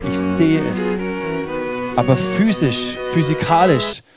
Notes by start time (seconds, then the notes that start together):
0.00 F#2 A#3 C#4 F#4
0.47 F#3 D#4
0.53 B3
0.73 F4 G#4
0.97 C#4 F#4 A#4
1.22 E3
1.44 D#3 B3 B4
1.68 B2
1.96 F#3 C#5
2.22 A#3
2.44 B2 B3 D#5
2.95 B3 F#4 B4
3.20 A#3
3.44 G#3 G#4 E5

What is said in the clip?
ich sehe es. Aber physisch, physikalisch